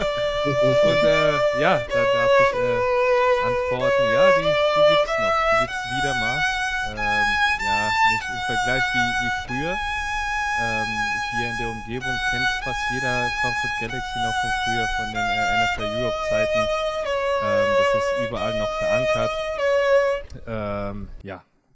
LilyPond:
\new Staff \with { instrumentName = "violin" } { \time 4/4 \tempo 4 = 95 d''2. cis''4 | b'2 cis''4 d''4 | e''4 fis''2 gis''4 | a''4 fis''2 gis''4~ |
gis''2. fis''4 | gis''2 fis''2 | f''4 dis''2 cis''4~ | cis''4 dis''2 cis''4 | }